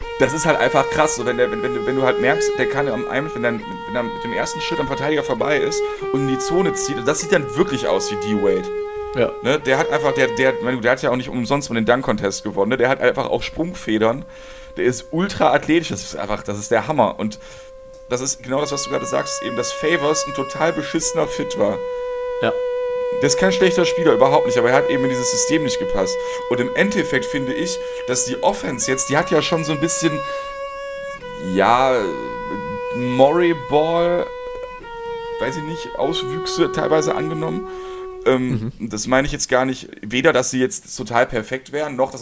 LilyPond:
\new Staff \with { instrumentName = "violin" } { \time 4/4 \tempo 4 = 50 ais'4 gis'2 ais'4~ | ais'8 gis'8 g'4 gis'2 | ais'4 c''2.~ | c''2.~ c''8 cis''8~ |
cis''4. b'2~ b'8~ | b'1 | cis''2 b'2~ | b'4 ais'4 fis'2 | }